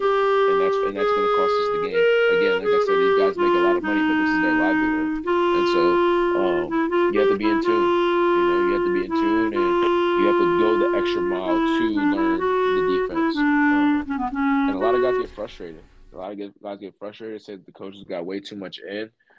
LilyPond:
\new Staff \with { instrumentName = "clarinet" } { \time 4/4 \tempo 4 = 126 g'2 gis'2 | ais'4. gis'8 g'4 f'4 | dis'2. f'4~ | f'2 e'8 f'8 g'8 e'8 |
f'2. e'4 | f'1 | e'4 d'8 e'8 fis'4. e'8 | d'4. cis'16 b16 cis'4 fis'4 | }